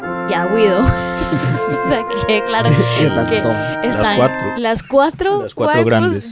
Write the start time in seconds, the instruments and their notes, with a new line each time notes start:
0.00 tuba F3, trombone C4, trumpet A4, clarinet F5
1.52 tuba A3, trombone F4, trumpet C5
2.06 tuba A#3, trumpet A#4, clarinet C#5
2.30 clarinet C5
2.56 tuba A#2, clarinet D5
3.06 tuba D#3, trombone D#4, clarinet G5
3.59 tuba D#4
3.84 tuba D4
4.08 tuba C4, trumpet C5, clarinet A5